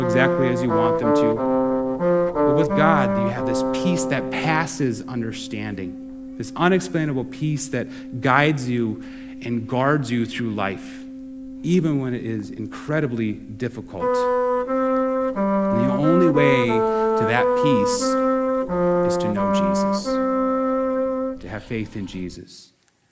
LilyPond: \new Staff \with { instrumentName = "bassoon" } { \time 4/4 \tempo 4 = 90 f4 e8 d8 c4 f8 d8 | g4 c2 c'4~ | c'1~ | c'1~ |
c'1~ | c'4 b4 c'4 g4 | c'8 b8 a4 b4 c'4 | f4 g4 c'2 | }